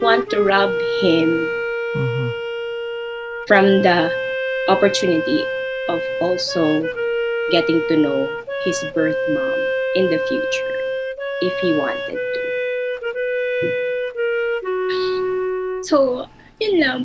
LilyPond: \new Staff \with { instrumentName = "clarinet" } { \time 4/4 \tempo 4 = 121 g'8 gis'8 ais'2.~ | ais'2. c''4~ | c''1~ | c''4 cis''8. b'16 ais'2~ |
ais'4 cis''4 c''2~ | c''2~ c''8 cis''4.~ | cis''8 b'4.~ b'16 ais'16 b'4.~ | b'8 ais'4 fis'2~ fis'8 | }